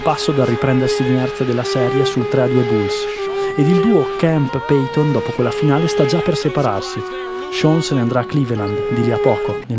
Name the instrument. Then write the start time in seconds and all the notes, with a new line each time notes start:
violin
0.00 G#4
1.62 G4
2.17 G#4
3.17 G4
4.31 A#4
5.38 G#4
6.46 F#4
8.55 G#4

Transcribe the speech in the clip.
passo dal riprendersi l'inerzia della serie sul 3-2 Bulls. Ed il duo Camp-Payton dopo quella finale sta già per separarsi. Sean se ne andrà a Cleveland di lì a poco, nel